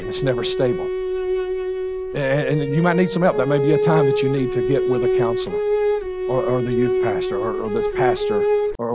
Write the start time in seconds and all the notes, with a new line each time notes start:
0.00 F#4
2.20 A#4
3.29 G#4
4.37 F#4
5.47 G#4
6.00 F#4
7.65 G#4
7.92 F#4
8.16 G#4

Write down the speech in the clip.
and it's never stable. And you might need some help. That may be a time that you need to get with a counselor or, or the youth pastor or, or this pastor or